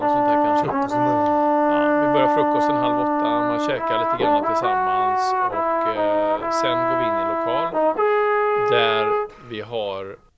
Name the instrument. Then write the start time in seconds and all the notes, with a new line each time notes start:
trombone
0.00 D4
0.71 C#4
0.89 D4
3.76 E4
4.22 D4
4.43 E4
4.62 F#4
5.52 E4
5.95 D#4
6.40 E4
7.73 D#4
7.97 G#4